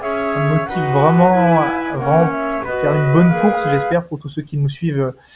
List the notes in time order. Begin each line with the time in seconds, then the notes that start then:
0.00 C#4 G#4 C#5 E5
0.65 D#4 B4 F#5
0.71 F#4
1.30 E4 G#5
1.95 A#3 C#4 C#5 F#5
2.31 E5
2.64 B3 F#4 B4 D#5
3.29 A#3 G#4 F5
3.60 G#3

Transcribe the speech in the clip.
ça me motive vraiment à vraiment faire une bonne course, j'espère, pour tous ceux qui nous suivent